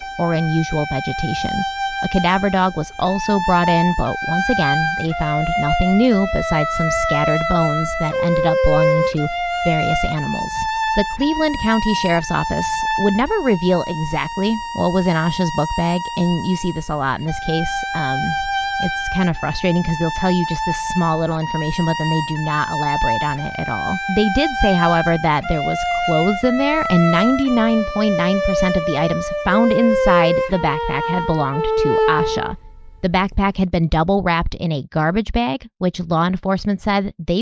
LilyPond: \new Staff \with { instrumentName = "violin" } { \time 4/4 \tempo 4 = 59 g''2. a''4 | g''4 f''4 e''2 | c''4 f''4 a''4 ais''4 | a''4 ais''2.~ |
ais''4 g''2 a''4~ | a''4 ais''4 a''4 g''4~ | g''4 f''4 e''4 d''4~ | d''4 c''4 ais'4 a'4 | }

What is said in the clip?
or unusual vegetation. A cadaver dog was also brought in, but once again, they found nothing new besides some scattered bones that ended up belonging to various animals. The Cleveland County Sheriff's Office would never reveal exactly what was in Asha's book bag, and you see this a lot in this case. Um, it's kind of frustrating because they'll tell you just this small little information, but then they do not elaborate on it at all. They did say, however, that there was clothes in there, and 99.9% of the items found inside the backpack had belonged to Asha. The backpack had been double wrapped in a garbage bag, which law enforcement said they